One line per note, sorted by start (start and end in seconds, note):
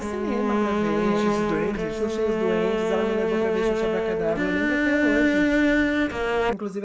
0.00 1.74 G#3
1.75 4.36 A3
4.36 6.10 D4
6.10 6.53 A#3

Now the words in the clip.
cinema pra ver. Xuxa e os Duendes? Xuxa e os Duendes, ela me levou pra ver Xuxa Abracadabra, eu lembro até hoje. Inclusive,